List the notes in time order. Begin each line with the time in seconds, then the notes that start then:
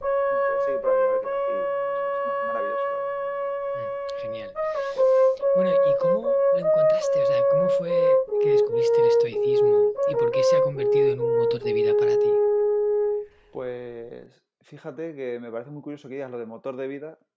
0.01 C#5
0.83 C5
1.24 C#5
4.55 D#5
4.74 C#5
4.97 C5
5.39 C#5
5.99 C5
6.22 C#5
6.61 D#5
7.01 C#5
7.86 C5
8.27 G#4
8.68 A#4
9.32 G#4
9.95 C#5
10.13 A#4
10.32 C5
10.75 G#4
11.18 A#4
11.61 G#4